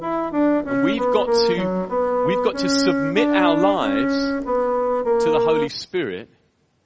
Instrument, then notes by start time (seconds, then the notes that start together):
bassoon
0.00 E4
0.31 D4
0.64 C#4
0.96 B3
1.25 A#3
1.56 F#3
1.88 B3
2.52 C#4
3.14 D4
3.78 C#4
4.45 B3
5.04 A#3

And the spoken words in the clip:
And we've got to, we've got to submit our lives to the Holy Spirit